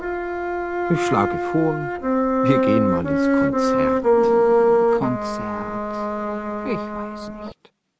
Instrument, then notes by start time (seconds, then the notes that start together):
bassoon
0.00 F4
2.00 C4
3.03 C#4
3.51 C4
4.02 A#3
5.00 G#3